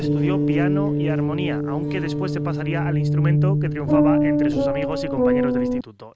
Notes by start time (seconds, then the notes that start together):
0.00 D3
3.87 D4
4.55 C#4
5.16 B3